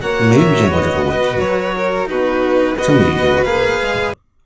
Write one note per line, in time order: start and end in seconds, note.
0.00 0.68 A#3
0.00 2.05 F#4
0.00 1.05 C#5
0.00 0.35 F#5
0.36 0.70 E5
0.68 1.37 B3
0.68 1.39 D#5
1.06 1.75 B4
1.38 2.07 F#3
1.38 2.08 C#5
1.76 2.10 A#4
2.05 2.75 B2
2.05 2.74 D#4
2.05 2.76 F#4
2.05 2.77 B4
2.75 3.44 B3
2.75 3.46 F#4
2.75 4.14 B4
2.75 3.43 D#5
3.43 3.79 A#3
3.43 4.14 G#4
3.43 4.12 F5
3.81 4.14 G#3